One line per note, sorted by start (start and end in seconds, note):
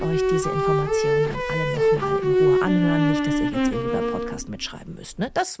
0.00 0.43 F#4
0.43 0.86 G4
0.86 1.30 A4
1.34 1.76 B4
1.76 1.98 A4
2.00 2.22 G4
2.22 2.64 F#4
2.64 3.52 D4
3.52 3.72 C4
3.72 4.38 A#3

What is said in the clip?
euch diese Informationen dann alle nochmal in Ruhe anhören. Nicht, dass ihr jetzt irgendwie beim Podcast mitschreiben müsst. Ne? Das